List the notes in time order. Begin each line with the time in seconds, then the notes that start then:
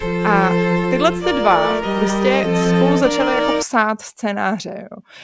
0.00 F3 F4 A4 C5
1.21 A#3 A#4 D5
1.51 A3
1.83 G3 G4 D#5
2.42 F3 C4 A4
3.02 A#3 D4 A#4 D5
3.33 D#4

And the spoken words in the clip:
A tyhle ty dva prostě spolu začaly jako psát scénáře, jo.